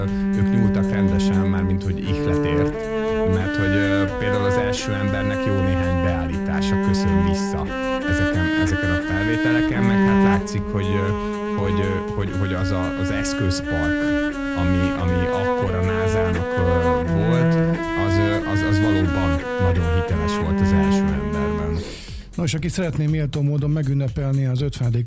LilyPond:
\new Staff \with { instrumentName = "cello" } { \time 4/4 \tempo 4 = 88 g2. d4 | a4 d'4 b4 c'4~ | c'4~ c'16 g2 c'8 d'16~ | d'16 dis'8 d'8 dis'4 g4 gis8.~ |
gis2 cis'2 | d'4 cis'4 b4 a4 | b4 e4 e'4 dis'4 | cis'8 b8 ais8 gis8 g4 gis4 | }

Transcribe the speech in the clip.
ők nyúltak rendesen, már mint hogy ihletért, mert hogy például az első embernek jó néhány beállítása köszön vissza ezeken, ezeken a felvételeken, meg hát látszik, hogy, hogy, hogy, hogy az a, az eszközpark, ami, ami akkor a názának volt, az, az, az valóban nagyon hiteles volt az első emberben. Nos, aki szeretné méltó módon megünnepelni az 50.